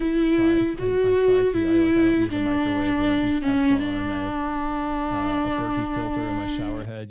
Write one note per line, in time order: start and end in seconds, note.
0.00 0.76 E4
0.78 1.53 F#4
1.53 2.29 E4
2.30 3.42 D4
3.42 3.79 C#4
3.79 6.83 D4